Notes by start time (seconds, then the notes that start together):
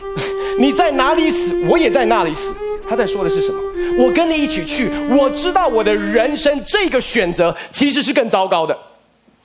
0.00 G4
0.92 F4
2.33 G4
2.56 G#4
2.83 G4
3.74 F4
4.21 D#4
4.67 D4
5.60 D#4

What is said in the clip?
你在哪里死，我也在那里死。他在说的是什么？我跟你一起去，我知道我的人生这个选择其实是更糟糕的，